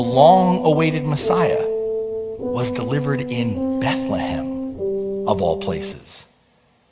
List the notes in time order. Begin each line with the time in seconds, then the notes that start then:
0.00 B3
1.21 A3
2.42 B3
3.54 C4
4.78 G3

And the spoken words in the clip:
long awaited Messiah, was delivered in Bethlehem, of all places.